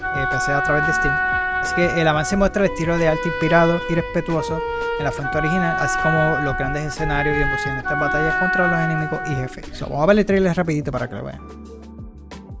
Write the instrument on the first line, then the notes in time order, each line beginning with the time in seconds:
oboe
0.00 F#4
2.64 B4
4.36 A#4
5.21 F#4
6.97 G#4
7.83 F#4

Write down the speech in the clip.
Eh, PC a través de Steam. Así que el avance muestra el estilo de arte inspirado y respetuoso en la fuente original, así como los grandes escenarios y emociones de estas batallas contra los enemigos y jefes. vamos a ver el trailer rapidito para que lo vean.